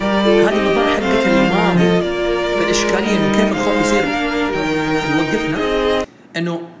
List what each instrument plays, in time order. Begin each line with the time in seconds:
0.00 cello G3, viola G4, violin A#4 D5
0.24 viola F4, violin A4
0.48 cello C4, viola D#4, violin G4 D#5
0.74 cello A#3, viola D4
1.00 cello A3, viola C4, violin C5 F5
1.25 cello G3
1.49 cello F3, viola F4, violin A#4
1.76 violin A4 D#5
2.00 cello A#3, violin A#4 D5
2.54 cello G#3
3.03 cello G3, viola D#4, violin D#5
3.52 cello G#3, violin C5 F5
4.03 cello A#3, viola D4, violin A#4
4.52 cello D#3, viola D#4, violin G5
5.05 cello D#4
5.54 cello C4, violin G#4 D#5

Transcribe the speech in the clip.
هذه النظارة حقت الماضي فالإشكالية إنه كيف الخوف يصير يوقفك يوقفنا؟ إنه